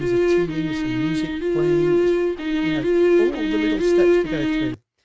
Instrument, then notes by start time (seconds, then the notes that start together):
viola
0.00 F4
0.48 D#4
1.40 F4
2.38 D#4
2.83 F4
3.34 D#4
3.79 F4
4.24 D#4